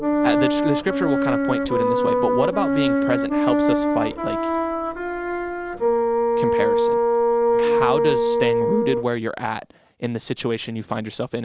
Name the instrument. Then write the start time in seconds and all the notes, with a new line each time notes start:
bassoon
0.00 D4
0.86 C#4
1.68 B3
2.50 C#4
3.28 D4
4.16 E4
4.94 F4
5.79 A#3